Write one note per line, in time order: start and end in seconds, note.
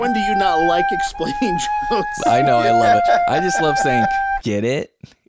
0.00 1.09 G5
1.13 2.22 G#5
2.22 3.29 F5
3.29 4.38 G5